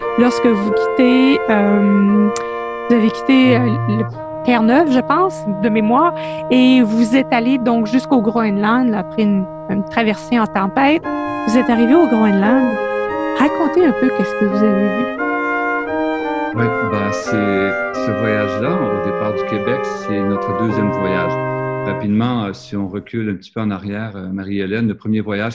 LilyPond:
<<
  \new Staff \with { instrumentName = "trumpet" } { \time 4/4 \tempo 4 = 87 d''4 f''2 d''4~ | d''2 g''2~ | g''1~ | g''1 |
gis''4 g''4 gis''4 ais''4 | gis''4 dis''4 f''4 g''4 | f''8 dis''8 f''4 dis''4 d''4~ | d''2 c''2 | }
  \new Staff \with { instrumentName = "horn" } { \time 4/4 ais'4 c''8 ais'8 c''4 ais'4~ | ais'1~ | ais'1~ | ais'1~ |
ais'2 c''4 cis''4 | c''2 ais'2 | c''4 d''4 c''2~ | c''4 b'4 g'2 | }
  \new Staff \with { instrumentName = "trombone" } { \time 4/4 f'1~ | f'2 dis'2~ | dis'1~ | dis'1 |
f'4 dis'4. gis'4 g'8 | gis'2 f'4 dis'8 d'8 | c'4 g'2 gis'4 | g'8 gis'8 g'8 f'8 dis'2 | }
  \new Staff \with { instrumentName = "tuba" } { \time 4/4 ais4 a2 ais4~ | ais4 ais,4 dis2~ | dis1~ | dis1 |
d'4 dis'4 c'8 gis8 dis'4 | gis4 c'4 d'4 dis'4 | a4 b4 c'4 f4 | g2 c2 | }
>>